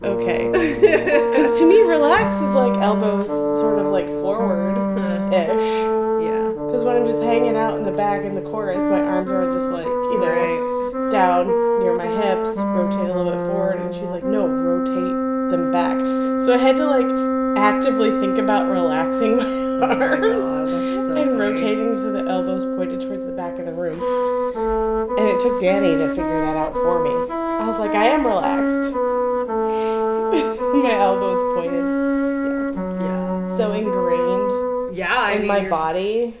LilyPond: \new Staff \with { instrumentName = "bassoon" } { \time 4/4 \tempo 4 = 55 ais,4 ais4 g4 d4 | g4 a4 d2 | d'8 c'8 b4 c'8 ais8 a8 g8 | f4 c'2.~ |
c'1~ | c'2 b8 a8 b8 cis'8 | dis'8 b8 e'8 dis'8 cis'8 b8 a4 | b4 cis'4 fis4 b4 | }